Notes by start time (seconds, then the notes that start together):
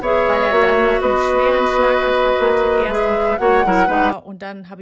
0.00 B3 G#4 C#5 E5
0.50 A#3 F#4
1.00 B3 B4 D#5
2.39 A#3
2.87 G#3 G#4 E5
3.37 A#3 F#4 C#5 F#5
3.65 F#3 E4 A#4
3.87 G#3 D#4 B4